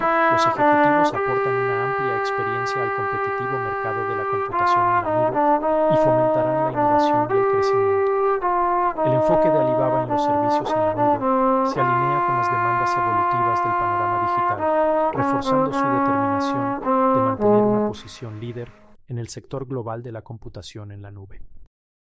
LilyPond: \new Staff \with { instrumentName = "trombone" } { \time 4/4 \tempo 4 = 107 e'4 d'4 g'2~ | g'1 | f'4 dis'8 d'8 dis'2 | d'4 g'2 f'4 |
dis'2 d'4 dis'8 d'8 | c'4 f'2.~ | f'2 dis'4 cis'8 c'8 | cis'2 c'4 gis4 | }